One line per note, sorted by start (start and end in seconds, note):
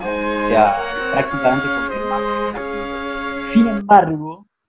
0.00 0.64 G#3
0.00 0.65 D#4
0.00 0.66 C5
0.00 0.63 G#5
0.64 0.96 A#3
0.64 1.28 A#4
0.64 1.89 C#5
0.64 1.28 F#5
0.98 1.28 C4
1.28 1.92 C#4
1.28 3.81 G#4
1.28 1.89 F5
1.89 2.56 G#3
1.89 2.52 C5
1.89 2.53 D#5
2.54 3.81 C#4
2.54 3.81 C#5
2.54 3.81 F5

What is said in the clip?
o sea, prácticamente confirmado que no era judío. Sin embargo,